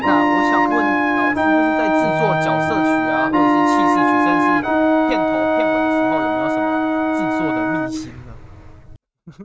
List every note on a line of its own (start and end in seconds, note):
0.00 1.34 D4
0.00 1.34 F4
0.00 7.91 A#4
0.00 0.67 A#5
0.70 1.36 G#5
1.34 3.32 D#4
1.34 2.00 D#4
1.34 3.32 G5
2.00 2.66 D#3
2.67 3.30 D#4
3.30 4.62 D4
3.30 4.63 F4
3.30 3.96 A#5
3.96 4.62 G#5
4.62 7.93 D#4
4.62 7.96 D#4
4.62 7.92 F#5